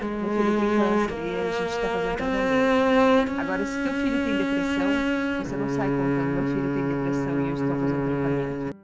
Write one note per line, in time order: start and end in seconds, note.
0.00 1.09 G#3
1.09 2.18 A#3
2.18 3.27 C4
3.27 5.45 C#4
5.45 8.72 C#3